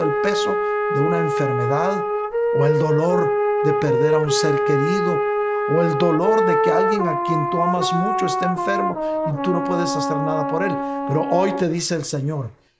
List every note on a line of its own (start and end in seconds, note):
0.00 2.31 G#4
2.31 3.09 A#4
3.09 3.86 G#4
3.86 4.25 A#4
4.26 6.21 G#4
6.22 6.98 A4
6.98 7.76 F4
7.79 8.55 F#4
8.55 8.94 F4
8.94 9.33 D#4
9.33 11.67 C#4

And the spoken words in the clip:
el peso de una enfermedad o el dolor de perder a un ser querido o el dolor de que alguien a quien tú amas mucho esté enfermo y tú no puedes hacer nada por él. Pero hoy te dice el Señor,